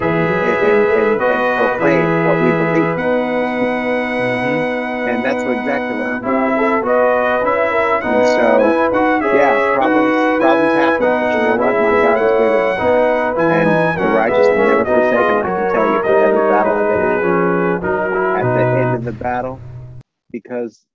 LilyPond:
<<
  \new Staff \with { instrumentName = "trumpet" } { \time 4/4 \tempo 4 = 101 e''2 dis''4 e''4~ | e''4 fis''2.~ | fis''2~ fis''8 e''4 dis''8~ | dis''8 e''4 fis''4 gis''8 fis''8 e''8~ |
e''8 fis''4 gis''4 fis''4 e''8~ | e''8 fis''2 gis''4 fis''8 | e''4 dis''4 cis''4 dis''8 cis''8 | b'2 ais'4 b'4 | }
  \new Staff \with { instrumentName = "horn" } { \time 4/4 b'1~ | b'1~ | b'2~ b'8 g'8 a'8 b'8~ | b'4 ais'8 b'2 cis''8~ |
cis''8 b'2~ b'8 a'8 gis'8~ | gis'8 cis''4 b'2 ais'8 | gis'4 fis'8 gis'8 ais'2 | gis'2 fis'2 | }
  \new Staff \with { instrumentName = "trombone" } { \time 4/4 gis'2 fis'4 gis'4~ | gis'4 dis'2.~ | dis'2~ dis'8 e'4 fis'8~ | fis'8 e'4 dis'4 e'8 fis'8 gis'8~ |
gis'8 fis'4 e'4 dis'4 e'8~ | e'4. dis'4 e'8 dis'8 cis'8 | b8 cis'8 dis'8 f'8 fis'8 e'8 dis'4~ | dis'4 cis'4 dis'8 e'8 dis'4 | }
  \new Staff \with { instrumentName = "tuba" } { \time 4/4 e8 fis8 gis8 a8 b4 e4~ | e4 b2.~ | b2~ b8 c'4 b8~ | b8 cis'4 b4 e'8 dis'8 cis'8~ |
cis'8 dis'4 e'4 b4 cis'8 | b8 a4 b4 e4 fis8 | gis8 ais8 b4 fis4 g4 | gis8 fis8 f4 fis4 b,4 | }
>>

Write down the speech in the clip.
and and and and proclaim what we believe. mm-hmm. And that's what exactly what I'm going to do. Okay. And so, yeah, problems problems happen, but you know what? My God is bigger than that and the righteous are never forsaken. And I can tell you for every battle I've been in, at the end of the battle, because